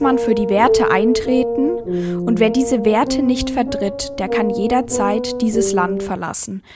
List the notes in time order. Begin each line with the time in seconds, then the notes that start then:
0.00 A#3
0.63 A3
1.26 A#3
1.85 F3
2.45 A#3
3.05 C4
3.66 C#4
4.27 A#3
4.90 B3
5.52 G3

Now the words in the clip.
man für die Werte eintreten. Und wer diese Werte nicht vertritt, der kann jederzeit dieses Land verlassen.